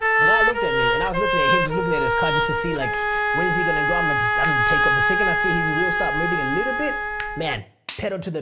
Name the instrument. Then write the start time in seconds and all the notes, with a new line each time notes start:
oboe
0.00 A4
0.53 A#4
1.13 C5
1.69 A#4
2.79 G#4